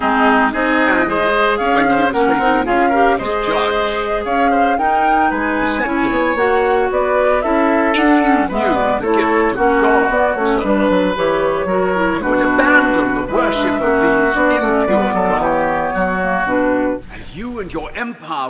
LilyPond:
<<
  \new Staff \with { instrumentName = "flute" } { \time 4/4 \tempo 4 = 113 gis'4 dis''2 f''4 | fis''4 f''4 dis''2 | f''4 g''4 gis''2 | fis''4 d''4 e''4 fis''4 |
e''8 d''8 cis''4 fis''4 d''8 cis''8 | b'4 cis''2 b'4~ | b'4 e''2 d''4~ | d''4 cis''2 b'4 | }
  \new Staff \with { instrumentName = "oboe" } { \time 4/4 dis'4 gis'4 c''4 cis''8 c''8 | ais'4 gis'8 ais'8 c''2 | cis''8 c''8 ais'4 b'4 cis''4~ | cis''4 b'4 a'2 |
b'4 a'4 fis'2 | b'2 ais'4 fis'4~ | fis'4 b'4 fis'2 | b'8 a'8 g'4 fis'2 | }
  \new Staff \with { instrumentName = "clarinet" } { \time 4/4 c'4 dis'4 gis'2 | cis'8 dis'8 f'8 g'8 gis'2~ | gis'4 dis'2 e'4 | fis'2 e'4 d'8 cis'8 |
b4 e'4 cis'4 b8 cis'8 | d'4 g'4 fis'8 e'8 d'4~ | d'4 e'8 d'8 cis'4 d'8 cis'8 | b2~ b8 ais8 d'4 | }
  \new Staff \with { instrumentName = "bassoon" } { \time 4/4 gis4 c'4 gis4 cis'4 | ais8 c'8 cis'4 gis2 | cis'4 dis'4 gis4 cis'8 b8 | ais4 b4 cis'4 d'4 |
gis4 a4 ais4 b8 a8 | g8 fis8 e4 fis4 b,4~ | b,4 gis4 ais4 b8 a8 | g8 fis8 e4 fis4 b,4 | }
>>